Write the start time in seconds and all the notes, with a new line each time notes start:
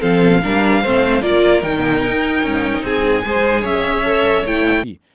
0.00 F3 C4 A4 F5
0.43 G3 D4 A#4
0.81 A3 C4 C5
1.21 A#3 F4 A#4 D5
1.62 D#3 D#4 G5
2.03 D#4
2.42 C#4
2.82 C4 G#4 G#5
3.24 G#3 G#4 C5
3.61 C#4 C#5 E5
4.04 A4
4.44 A3 E4 G5